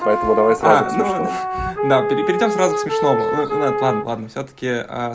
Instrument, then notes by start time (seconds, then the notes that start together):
trombone
0.00 F4
0.62 F#4
1.76 G#4
2.88 A4
3.49 G#4